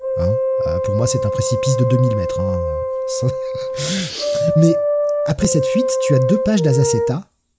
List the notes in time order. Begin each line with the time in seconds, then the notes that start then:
0.00 C5
4.19 D5
5.38 C5
6.55 A#4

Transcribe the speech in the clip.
Hein. Euh, pour moi, c'est un précipice de 2000 mètres. Hein. Mais après cette fuite, tu as deux pages d'Azaceta